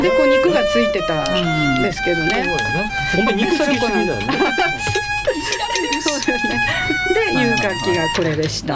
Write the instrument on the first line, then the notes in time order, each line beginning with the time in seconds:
violin
0.01 C5
0.47 D5
0.97 D#5
1.43 F5
1.95 G5
2.41 G#5
2.89 G5
3.36 G#5
4.32 G5
4.78 G#5
5.27 A#5
6.25 G#5
6.72 F#5
7.20 G#5
7.69 A#5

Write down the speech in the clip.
でこう肉がついてたんですけどね。そうよね。本当に肉つきすぎだよね。そうですね。でいう楽器がこれでした。